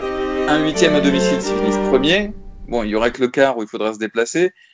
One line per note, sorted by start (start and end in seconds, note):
0.00 0.72 C4
0.00 0.72 D#4
0.00 0.71 G4
0.00 0.71 D#5
0.72 1.43 F#3
0.72 1.43 A3
0.72 1.44 A4
0.72 1.08 D5
1.09 1.41 C5
1.41 2.14 G3
1.41 2.13 D4
1.41 2.14 G4
1.41 2.12 A#4